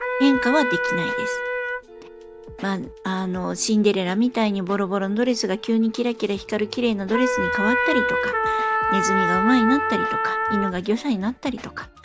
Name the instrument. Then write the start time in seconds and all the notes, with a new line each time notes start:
trumpet
0.00 B4
1.82 A4
7.12 B4
8.32 A4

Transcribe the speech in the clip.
変化はできないです。まあ、あの、シンデレラみたいにボロボロのドレスが急にキラキラ光る綺麗なドレスに変わったりとか、ネズミが馬になったりとか、犬が魚車になったりとか、